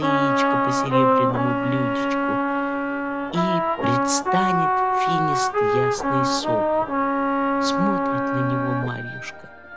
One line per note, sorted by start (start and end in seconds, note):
0.01 0.89 C#4
0.89 1.34 C4
1.35 3.34 C#4
3.34 3.78 E4
3.80 4.25 C#4
4.25 5.53 F#4
5.53 5.98 G#4
6.02 6.42 C#4
6.42 6.87 D#4
6.87 8.87 C#4